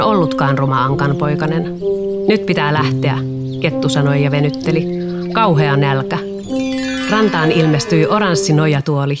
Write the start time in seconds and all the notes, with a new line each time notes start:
0.00 C4
0.92 F3
1.80 G3
2.76 C3
3.70 C4
4.63 F3
5.52 G3
6.49 C4
7.39 A#3
7.85 G#3
8.30 G3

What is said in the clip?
ollutkaan ruma Ankan poikanen. Nyt pitää lähteä, Kettu sanoi ja venytteli. Kauhea nälkä. Rantaan ilmestyi oranssi nojatuoli